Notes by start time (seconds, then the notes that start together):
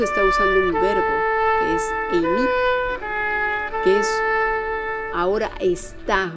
0.00 D5
0.72 A4
2.23 B4
3.01 G#4
3.71 A4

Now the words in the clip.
está usando un verbo que es eimi, que es ahora está,